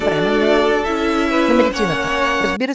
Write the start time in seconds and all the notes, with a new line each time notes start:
0.00 D4 F#4 A4 D5
0.84 C#4 E4 E5
1.30 B4
1.71 A#3 C#4 C#5 F#5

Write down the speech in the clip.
време на, на медицината. Разбира